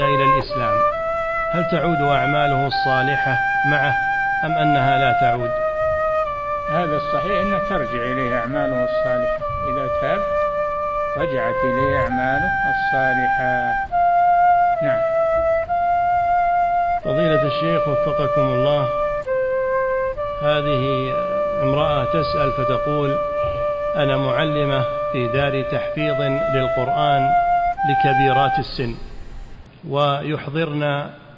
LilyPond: \new Staff \with { instrumentName = "flute" } { \time 4/4 \tempo 4 = 67 c''8 d''8 e''4 f''4 g''4~ | g''4 f''4 dis''4 d''4~ | d''4. dis''4 d''4.~ | d''8 c''4 g''2 f''8~ |
f''8 e''4 f''4. dis''8 d''8~ | d''4. c''4 d''4.~ | d''1~ | d''4 e''4 f''4 g''4 | }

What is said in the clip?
إلى الإسلام. هل تعود أعماله الصالحة معه أم أنها لا تعود؟ هذا الصحيح أنه ترجع إليه أعماله الصالحة. إذا تاب رجعت إليه أعماله الصالحة. نعم. فضيلة الشيخ وفقكم الله هذه امرأة تسأل فتقول أنا معلمة في دار تحفيظ للقرآن لكبيرات السن ويحضرن